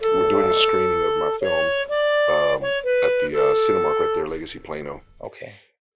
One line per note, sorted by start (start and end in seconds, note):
0.00 1.41 A4
1.41 1.88 C#5
1.88 2.59 D5
2.61 2.83 C#5
2.83 3.31 B4
3.32 4.26 A4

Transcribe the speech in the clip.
We were doing a screening of my film um, at the uh, Cinemark right there, Legacy Plano. Okay.